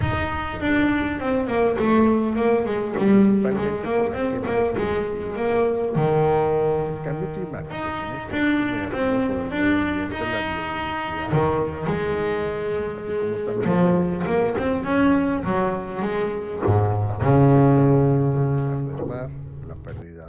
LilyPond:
\new Staff \with { instrumentName = "double bass" } { \time 4/4 \tempo 4 = 101 dis'4 d'4 c'8 ais8 a4 | ais8 gis8 g4 gis8 ais8 c'8 ais8 | gis4 ais4 dis2~ | dis4 dis'4 d'4 c'4 |
d'4 dis'2 dis4 | gis2. f4 | ais8 c'8 cis'4 fis4 gis4 | gis,4 cis2. | }